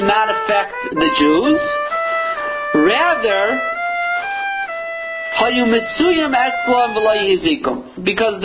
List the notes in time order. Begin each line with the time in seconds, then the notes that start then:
0.00 A4
0.71 B4
0.95 C5
1.43 D5
1.90 E5
2.35 D5
3.28 E5
3.75 F5
4.22 G5
4.67 E5
6.31 F5
6.77 G#5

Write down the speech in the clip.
not affect the Jews. Rather, because